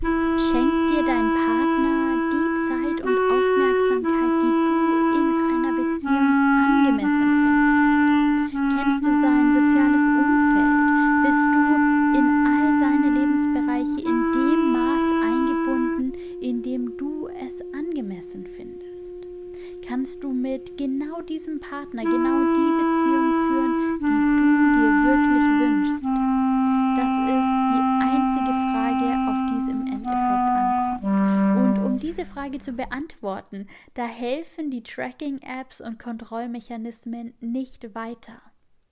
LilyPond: \new Staff \with { instrumentName = "clarinet" } { \time 4/4 \tempo 4 = 60 e'2. fis'4 | e'2 cis'4 d'4~ | d'8 cis'8 d'2.~ | d'2 e'2 |
f'1~ | f'2 e'2 | d'2 c'2~ | c'2 b4 g4 | }